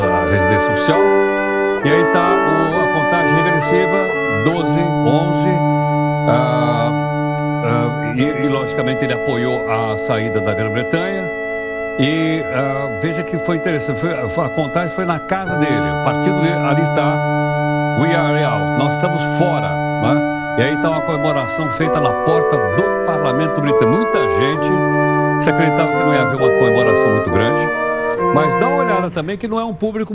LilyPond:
<<
  \new Staff \with { instrumentName = "trumpet" } { \time 4/4 \tempo 4 = 66 d''4 b'4 a'4 d''4 | e''4 fis''2.~ | fis''4 e''2.~ | e''1~ |
e''4 fis''2.~ | fis''2. e''4 | d''2 cis''4 d''4 | f''4 dis''4 d''4 c''4 | }
  \new Staff \with { instrumentName = "horn" } { \time 4/4 a'4 g'4 e'4 fis'4 | a'1~ | a'1~ | a'1~ |
a'1~ | a'1 | b'2 a'8 g'8 fis'4 | a'4 g'4 f'8 ais'4. | }
  \new Staff \with { instrumentName = "trombone" } { \time 4/4 d'2 cis'4 d'4~ | d'8 cis'8 d'2.~ | d'4 cis'2.~ | cis'1~ |
cis'4 d'2.~ | d'2. e'4 | fis'4 e'2 d'4~ | d'8 c'8 ais8 c'8 d'8 dis'8 f'4 | }
  \new Staff \with { instrumentName = "tuba" } { \time 4/4 fis4 g4 a8 g8 fis8 d8 | a4 d2.~ | d4 a2.~ | a1~ |
a4 d2.~ | d2 d'4 cis'4 | b8 a8 g4 a4 d4~ | d4 g8 a8 ais4 f4 | }
>>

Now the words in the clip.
da residência oficial. E aí está a contagem regressiva, 12, 11. Ah, Uh, e, e, logicamente, ele apoiou a saída da Grã-Bretanha. E uh, veja que foi interessante, foi, a contagem foi na casa dele, o partido dele, ali está, we are out, nós estamos fora. Né? E aí está uma comemoração feita na porta do parlamento britânico. Muita gente se acreditava que não ia haver uma comemoração muito grande, mas dá uma olhada também que não é um público